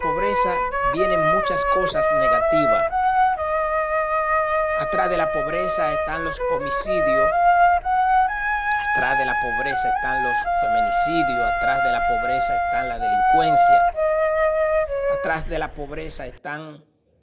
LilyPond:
\new Staff \with { instrumentName = "flute" } { \time 4/4 \tempo 4 = 125 b'4. cis''8 dis''4 cis''4 | dis''4 e''4 fis''4 dis''4~ | dis''1~ | dis''8. cis''8 b'8 cis''8 dis''4 f''8.~ |
f''16 fis''4 gis''2~ gis''8.~ | gis''16 fis''8 gis''4 f''2~ f''16~ | f''2. fis''4 | f''4 dis''2 cis''4 | }